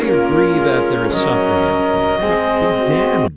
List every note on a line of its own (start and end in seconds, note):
0.00 0.56 A#3
0.00 2.18 C#4
0.00 1.12 F4
0.00 1.11 A#4
0.56 1.10 G#3
1.11 2.21 F#3
1.11 2.19 A#4
1.11 3.28 D#5
2.19 3.28 G#3
2.19 3.28 C4
2.19 2.74 G#4
2.75 3.28 F#4